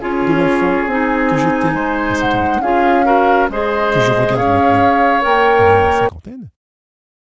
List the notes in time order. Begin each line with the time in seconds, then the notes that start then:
0.00 C#4 F4 G#4 C#5
0.86 C4 D#4 G#5
1.73 G#3 C5
2.19 F#5
2.61 C#4 F4 G#4 F5
3.04 F#4 A#4
3.49 G#3 G#4 C5 D#5
4.35 C#4 C#5 F5
5.21 A#3 A#4 G5